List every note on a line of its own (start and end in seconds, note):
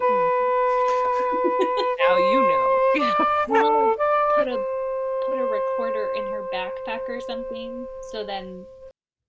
0.00 1.98 B4
1.98 2.97 C5
2.97 3.47 D5
3.48 3.96 A4
3.96 4.46 D5
4.46 8.91 C5